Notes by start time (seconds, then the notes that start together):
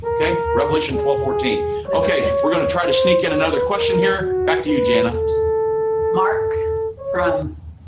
0.02 A#4
0.90 G#4
1.85 C#5
2.80 C5
3.25 C#5
3.49 B4
3.74 A#4
4.18 F#4
4.65 B4
5.10 A4
6.97 C#5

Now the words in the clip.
Okay? Revelation 12 14. Okay, we're going to try to sneak in another question here. Back to you, Jana. Mark from,